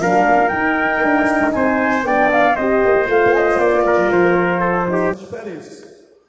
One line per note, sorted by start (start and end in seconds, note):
0.00 0.51 A#3
0.00 0.49 D4
0.00 1.54 A#4
0.00 0.48 F5
0.48 2.03 D#4
0.48 1.03 D#4
0.48 1.50 G5
1.03 1.54 D4
1.52 2.04 C4
1.52 2.07 C5
1.52 2.04 G#5
2.04 2.55 B3
2.04 2.56 D4
2.04 2.55 D5
2.04 2.31 G5
2.32 2.55 F5
2.55 2.84 C4
2.55 3.06 G4
2.55 3.84 C5
2.55 3.07 D#5
2.84 3.07 A#3
3.06 3.58 A3
3.06 4.86 F4
3.06 3.34 F5
3.34 3.59 D#5
3.58 4.09 A#3
3.58 4.10 D5
3.86 4.60 A#4
4.10 5.13 F3
4.10 5.13 C5
4.60 4.86 A4
4.87 5.13 D#4
4.87 5.14 G4